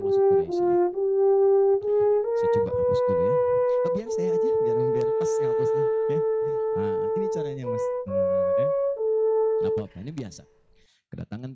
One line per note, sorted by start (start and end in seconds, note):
0.00 0.45 G4
0.47 0.92 F4
0.93 1.81 G4
1.81 2.24 G#4
2.24 2.68 A#4
2.68 4.02 B4
4.05 7.62 A4
7.62 8.07 B4
8.07 8.96 C#5
8.96 9.86 A4